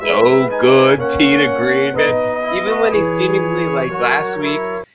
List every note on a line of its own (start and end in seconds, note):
0.00 0.96 G#3
0.00 0.50 E4
0.00 0.98 B4
0.00 0.48 E5
0.50 0.97 D#4
0.50 0.98 G#5
0.96 1.93 A#3
0.96 1.93 C#4
0.96 1.93 C#5
0.96 1.96 F#5
1.93 2.90 B3
1.93 2.42 D#4
1.93 3.86 B4
1.93 2.92 D#5
2.42 2.66 E4
2.68 2.90 F#4
2.90 3.87 E3
2.90 3.86 G#4
2.90 4.84 C#5
3.87 4.84 F#3
3.87 4.39 F#4
3.87 4.84 A#4
4.40 4.84 E4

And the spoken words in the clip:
So good, T to green, man. Even when he seemingly like last week,